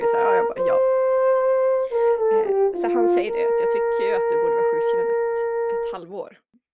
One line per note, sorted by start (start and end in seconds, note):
0.00 0.54 A#4
0.56 1.91 C5
1.91 2.17 A#4
2.17 2.44 A4
2.44 2.71 G4
2.73 3.26 F4
3.26 5.98 A#4